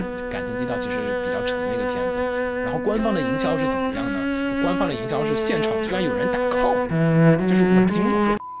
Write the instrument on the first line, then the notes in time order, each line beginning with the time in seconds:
cello
0.00 B3
2.98 C4
3.93 C#4
4.90 A3
5.91 B3
6.89 E3
7.39 F#3
7.89 G#3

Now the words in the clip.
感情基调其实比较沉的一个片子。然后官方的营销是怎么样呢？就官方的营销是现场居然有人打 call，就是我惊了，我说